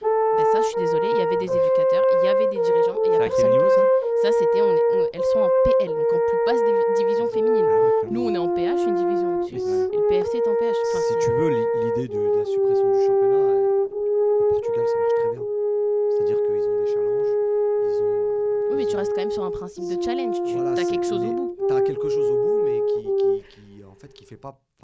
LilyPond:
\new Staff \with { instrumentName = "horn" } { \time 4/4 \tempo 4 = 82 a'4 ais'4 c''4. ais'8 | a'8 c''4 ais'4. c''4 | ais'2 a'4 f'4~ | f'4 fis'8 gis'8 ais'2~ |
ais'8 gis'8 g'2 gis'4 | ais'4 gis'2.~ | gis'2. f'4~ | f'4. g'8 gis'4. g'8 | }